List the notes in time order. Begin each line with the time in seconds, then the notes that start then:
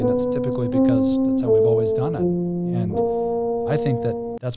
0.00 B3
0.72 C4
1.44 A3
2.17 F3
2.93 A#3